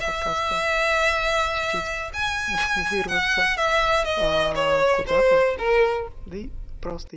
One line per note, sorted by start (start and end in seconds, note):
0.00 2.11 E5
2.13 3.07 G#5
3.07 3.57 F#5
3.57 4.04 E5
4.04 4.54 D#5
4.55 5.04 C#5
5.06 5.56 C5
5.58 6.07 A#4